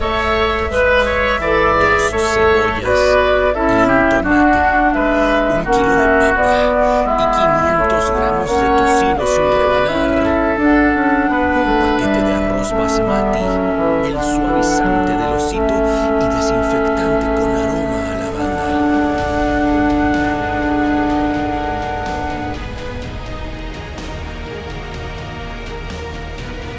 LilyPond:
<<
  \new Staff \with { instrumentName = "flute" } { \time 4/4 \tempo 4 = 85 e''1 | d''4 e''4 fis''4 e''4 | fis''8 e''8 d''4 e''4 cis''4 | fis''4 d''4 e''4 fis''4~ |
fis''4 e''2. | fis''2 e''2~ | e''2 fis''2~ | fis''1 | }
  \new Staff \with { instrumentName = "oboe" } { \time 4/4 cis''4 b'8 cis''8 d''4 cis''4 | b'4 a'8 g'8 fis'4 b'4 | fis'2 e'2 | cis''4 b'4. a'4. |
b'2 a'2~ | a'1~ | a'1~ | a'1 | }
  \new Staff \with { instrumentName = "clarinet" } { \time 4/4 a'4 b'4 a'8 gis'8 a'4 | fis'4 e'4 d'2 | cis'4 b2 a8 b8 | cis'4 fis'4 e'4 d'4~ |
d'2 cis'8 b8 cis'4 | d'2 cis'2~ | cis'2 d'2~ | d'1 | }
  \new Staff \with { instrumentName = "bassoon" } { \time 4/4 a4 gis4 e4 a4 | b4 cis'4 d'4 gis4 | ais4 b4 gis4 a4 | ais4 b4 cis'4 d'8 cis'8 |
b8 a8 g4 a8 g8 fis8 e8 | d8 e8 fis8 d8 a2~ | a2 d'2~ | d'1 | }
>>